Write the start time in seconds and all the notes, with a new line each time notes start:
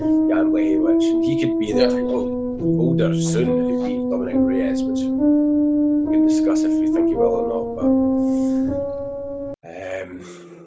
0.00 D#4
0.82 E4
1.72 B3
2.60 E3
3.43 B3
4.32 C4
5.18 D4
6.05 D#4
6.92 E4
7.14 A#3
7.80 C4
8.67 C#4